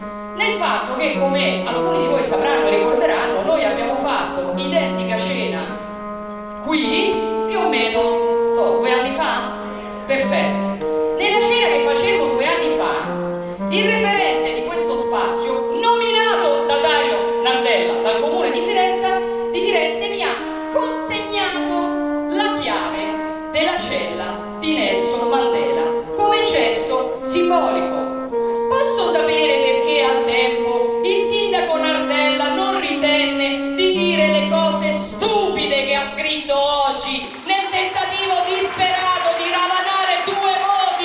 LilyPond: \new Staff \with { instrumentName = "bassoon" } { \time 4/4 \tempo 4 = 53 gis4 fis8 e8 dis4 cis4 | fis4 gis4 a4 ais4 | gis4 g8 dis8 ais4 dis8 f8 | g8 dis8 ais2.~ |
ais2 dis'4 d'4 | dis'4 gis4 ais4 dis4 | c'4 ais2. | c'4 cis'4 g4 gis4 | }